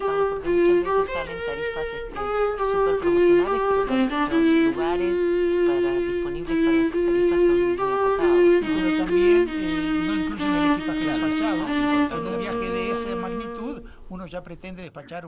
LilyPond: \new Staff \with { instrumentName = "viola" } { \time 4/4 \tempo 4 = 139 g'4 f'4 g'8 c''8 ais'4~ | ais'4 gis'4 g'4 f'4 | g'4 c'8 d'8 e'4 f'4~ | f'2. e'4 |
f'2 g'4 f'4 | dis'4 f'4 dis'2 | d'4 dis'2 d'4 | ais1 | }